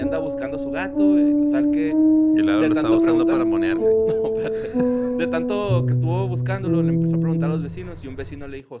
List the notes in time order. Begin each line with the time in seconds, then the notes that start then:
0.00 C#4
0.94 D4
1.87 D#4
2.84 E4
3.78 A3
4.72 B3
5.68 B2
6.64 E3